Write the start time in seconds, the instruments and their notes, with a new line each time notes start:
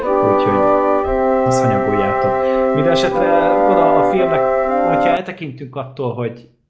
0.00 bassoon B3, horn D4, saxophone G4, flute D5
1.03 bassoon C4, horn C4, flute E5
3.10 bassoon B3, horn D4, flute F5
4.15 horn C4, bassoon C4, flute E5
4.67 horn D4, flute F5